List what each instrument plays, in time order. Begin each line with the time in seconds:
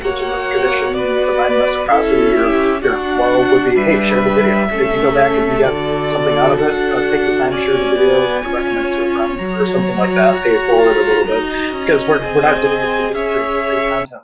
0.00 cello A#3, viola F#4, violin C#5 F#5
0.92 cello B3, violin B4 D5
1.88 cello C#4, viola E4, violin A4 E5
2.36 violin G4
2.81 viola D4, cello D4, violin F#4 F#5
3.74 cello G3, violin B4 E5
4.70 cello A3, viola C#4, violin A4
5.61 cello D3, viola F#4, violin D5
6.57 cello D4, violin F#5
7.50 cello C#4, violin D5 G#5
7.96 cello B3
8.41 cello C#4, viola F4, violin C#5
9.37 cello F#3, viola F#4, violin A#5
10.33 cello F#4
10.77 cello F4
11.26 cello D#4, violin D#5
11.72 cello C#4
12.19 cello C4, viola G#4, violin G#5
13.12 cello C#4, violin C#5 E5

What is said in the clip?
which in this tradition means divine reciprocity, your your flow would be, hey, share the video. If you go back and you get something out of it, uh, take the time, share the video, recommend it to a friend or something like that, pay it forward a little bit because we're, we're not doing it to just create free content.